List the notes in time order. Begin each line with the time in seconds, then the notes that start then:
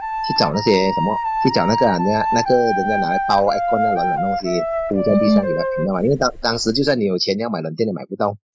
0.00 A5
0.52 A#5
1.24 A5
1.48 A#5
1.97 A5
2.44 G5
3.46 F5
3.95 G5
4.16 F5
4.44 E5
4.94 D5
5.42 C5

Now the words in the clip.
去找那些什么，去找那个人家那个人家拿来包爱关那软软东西铺在地上给他平掉嘛。因为当当时就算你有钱要买软垫也买不到，